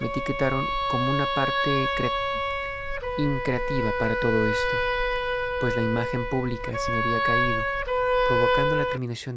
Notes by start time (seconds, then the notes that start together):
0.00 C#5
3.02 B4
6.72 C#5
7.86 B4